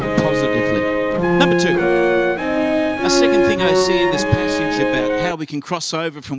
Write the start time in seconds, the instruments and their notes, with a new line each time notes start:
0.00 double bass G#3, viola D#4, horn C5, trumpet D#5
1.16 double bass F3, viola F4, trumpet G#5
1.77 double bass A#3, horn C#5, trumpet F#5
2.37 double bass C4, viola D#4, horn D#5, trumpet G#5
2.97 double bass C#4, viola F4, horn C#5
3.56 double bass F#3, viola F#4, trumpet A#5
3.85 viola F4
4.12 double bass G#3, viola D#4, trumpet G#5
4.76 horn C5
5.08 trumpet F#5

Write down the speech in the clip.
positively. Number two, a second thing I see in this passage about how we can cross over from